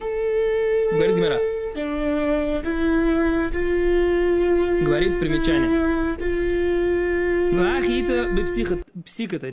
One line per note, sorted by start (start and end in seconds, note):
0.00 1.74 A4
1.74 2.63 D4
2.64 3.52 E4
3.52 5.27 F4
5.27 6.16 E4
6.20 8.82 F4